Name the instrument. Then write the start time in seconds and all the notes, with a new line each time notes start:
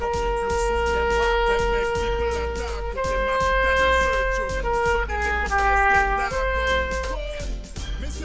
oboe
0.00 A#4
2.95 C5
4.63 A#4
5.08 G#4
5.49 G4
6.31 C5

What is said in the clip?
up. Blue suit them walk up. Them make people attack up, them a beat and a search up. So the liquor place get dark up. Boy, me see